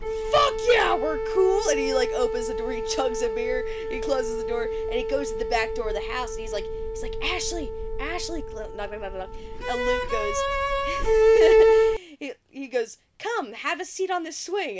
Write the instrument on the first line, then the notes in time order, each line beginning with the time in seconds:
viola
0.02 A4
9.61 B4
10.08 C#5
11.04 A4